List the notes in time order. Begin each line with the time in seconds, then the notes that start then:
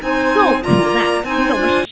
0.00 C4 D#4 C5 G#5
0.61 A#3 F4 D5 A#5
1.23 C4 D#4 C5 G#5
1.54 D4 F4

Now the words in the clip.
受苦难，因此我们